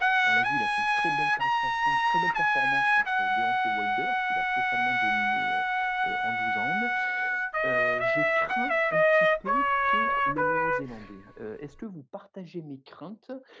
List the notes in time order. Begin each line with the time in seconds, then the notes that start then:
0.00 F#5
0.44 G#5
1.39 A#5
2.34 G#5
3.05 F#5
7.53 D#5
7.99 E5
8.49 F#5
8.69 E5
8.91 D#5
9.45 C#5
10.36 B4